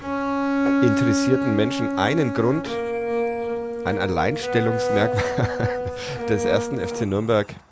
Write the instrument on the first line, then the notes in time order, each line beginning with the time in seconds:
double bass
0.00 C#4
2.66 A#3
4.41 B3
6.17 A#3